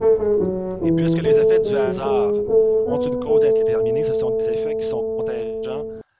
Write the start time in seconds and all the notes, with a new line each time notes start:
0.00 A3
0.18 G#3
0.39 F#3
0.81 E3
1.23 A3
1.64 G#3
1.84 F#3
2.02 G#3
2.48 A3
2.86 B3
3.26 A3